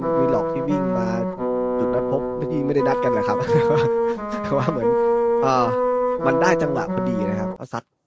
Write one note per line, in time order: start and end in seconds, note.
0.00 0.68 E3
0.68 1.36 F#3
1.36 2.74 B2
2.76 3.45 B3
3.46 4.15 A#3
4.16 4.80 G#3
4.80 5.49 A#3
5.53 6.18 B3
6.18 6.86 E3
6.86 7.55 F#3